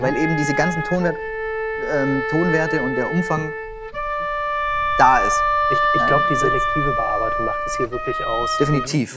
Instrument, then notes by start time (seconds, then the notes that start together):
oboe
0.00 G#4
0.99 A4
3.93 D5
7.91 D#5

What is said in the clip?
weil eben diese ganzen Tonwert, ähm, Tonwerte und der Umfang da ist. Ich, ich glaube, die selektive Bearbeitung macht es hier wirklich aus. Definitiv.